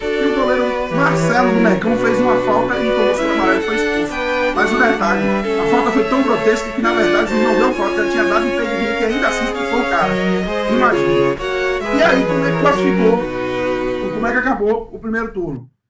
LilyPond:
<<
  \new Staff \with { instrumentName = "violin" } { \time 4/4 \tempo 4 = 132 d''2 cis''2 | b'2 d''4 e''4 | fis''4 g''4 fis''4 e''4~ | e''2. fis''4 |
a''4 gis''2 f''4 | fis''4 f''4 dis''2 | cis''4 fis''4 e''8 dis''8 cis''4~ | cis''8 b'2.~ b'8 | }
  \new Staff \with { instrumentName = "violin" } { \time 4/4 a'4 b'2 ais'4 | fis'2 b'4. a'8~ | a'4 b'4 fis'4 b'4 | a'4 cis''2 d''4 |
c''4 cis''2. | dis''4 cis''2 c''4 | gis'4 cis''4 b'4. ais'16 gis'16 | ais'4 fis'2. | }
  \new Staff \with { instrumentName = "viola" } { \time 4/4 fis'2 g'4 fis'8 e'8 | d'2 fis'4 e'4 | d'1 | cis'4 a'2 f'4 |
fis'4 f'2 ais'4 | gis'2 ais'4 gis'8 fis'8 | f'4 fis'4 gis'2 | fis'8 cis'8 dis'2. | }
  \new Staff \with { instrumentName = "cello" } { \time 4/4 d'4 b4 e4 fis4 | b,2 b4 cis'4 | d'4 b4 a4 g4 | a2. d'4 |
dis'4 cis'2. | c'4 cis'4 fis4 gis4 | cis4 ais4 gis8 fis8 e4 | fis4 b,2. | }
>>